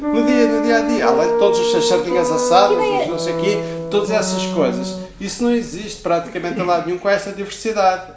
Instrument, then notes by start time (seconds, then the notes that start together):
bassoon
0.00 D4
1.01 A#3
2.07 B3
3.04 E3
4.06 F#3